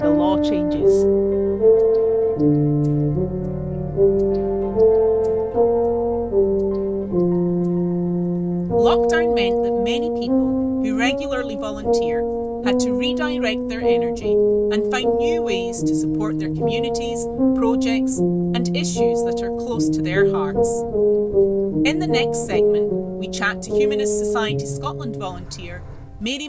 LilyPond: \new Staff \with { instrumentName = "tuba" } { \time 4/4 \tempo 4 = 76 d'4 g4 a4 d4 | fis4 g4 a4 ais4 | g4 f2 ais4~ | ais4 c'4 cis'4 ais4 |
b4. ais8 gis4 ais4 | dis4 ais4 c'4 f4 | ais4 dis8 g8 ais8 gis8 g8 dis8 | ais8 gis8 fis4 gis4 cis4 | }